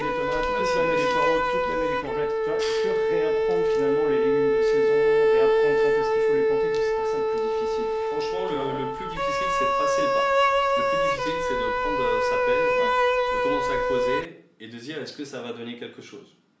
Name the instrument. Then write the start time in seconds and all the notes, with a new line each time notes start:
violin
0.00 B4
2.07 A4
9.16 C#5
11.17 B4